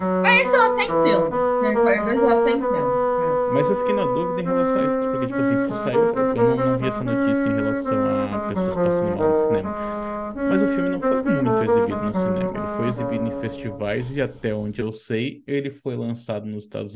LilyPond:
\new Staff \with { instrumentName = "bassoon" } { \time 4/4 \tempo 4 = 139 fis4 b4 e4 b4 | ais8 gis8 ais4 b2~ | b2~ b16 c'4.~ c'16~ | c'16 cis'4 gis8 ais8 c'8 ais8 c'8 gis16~ |
gis16 cis'2 c'4 gis8 fis16~ | fis16 f4 dis4 gis4.~ gis16 | cis'4. c'8 cis'8 a8 ais8 gis8 | fis4 gis4 cis2 | }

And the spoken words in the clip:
Mas esse eu até entendo. Terrifier 2 eu até entendo. É. Mas eu fiquei na dúvida em relação a isso, porque, tipo assim, se saiu, eu não, não vi essa notícia em relação a pessoas passando mal no cinema. Mas o filme não foi muito exibido no cinema. Ele foi exibido em festivais e, até onde eu sei, ele foi lançado nos Estados